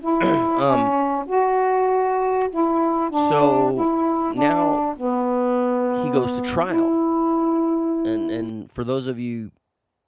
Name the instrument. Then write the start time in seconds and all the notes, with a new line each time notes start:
saxophone
0.00 E4
0.63 C#4
1.26 F#4
2.50 E4
3.10 D4
3.73 E4
4.33 D4
4.96 B3
6.65 E4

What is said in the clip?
um so now he goes to trial and and for those of you